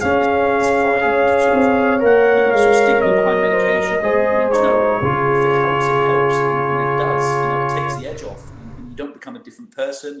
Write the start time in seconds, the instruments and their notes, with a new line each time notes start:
0.00 trombone C#4, tuba C#4, horn G#4, trumpet F5
1.00 trombone G#4, horn C#5
1.53 tuba C4
1.99 tuba A#3, trombone A#4, trumpet F#5
2.51 tuba G#3, trumpet F5
3.00 tuba F#3, trumpet D#5
3.50 horn C5
3.76 horn A#4
4.00 tuba G#3, trombone G#4, horn C5
4.50 trombone D#4, trumpet C#5
5.01 tuba C#3, trombone F4, horn G#4